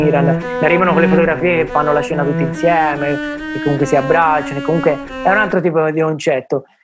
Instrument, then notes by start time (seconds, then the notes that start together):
cello
0.00 E3
0.41 B3
0.83 F#3
1.26 B2
1.67 B3
2.12 E3
2.54 D#4
2.96 D4
3.38 D#4
3.80 C4
4.22 C#4
5.08 C4